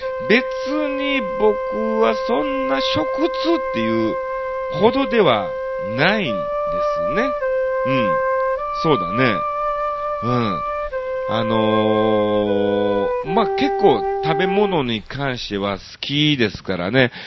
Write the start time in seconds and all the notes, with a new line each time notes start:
0.00 C5
6.24 D5
7.40 C5
8.56 D5
10.91 C5
12.45 B4
13.24 G4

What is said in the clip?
別に僕はそんな食通っていうほどではないんですね。うん。そうだね。うん。あのー、まあ、結構食べ物に関しては好きですからね、